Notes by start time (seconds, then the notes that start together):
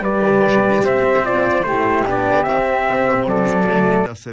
0.00 G3 G4 B4 D5
0.83 C4 C5 E5
1.24 F4 D5
1.62 A3 G4 C5
1.69 E4
2.06 B3 D4 D5
2.43 C4 E5
3.26 F#3 A4 D5
3.68 A3